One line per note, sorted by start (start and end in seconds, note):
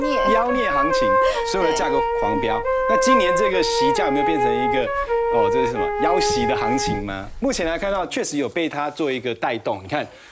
0.00 0.44 C5
0.47 0.89 C#5
0.89 1.33 C5
1.33 2.64 A#4
2.64 3.51 C5
3.52 3.95 A#4
3.95 4.82 G#4
4.85 5.06 C#5
5.07 5.73 A#4
5.74 7.05 G#4